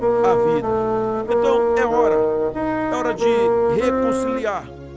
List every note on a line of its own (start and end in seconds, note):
0.00 0.61 A#3
0.61 1.24 A3
1.26 1.88 A#3
1.88 2.51 D#3
2.54 3.17 D#4
3.19 3.78 A#3
3.78 4.42 C4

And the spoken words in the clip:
a vida. Então é hora, é hora de reconciliar,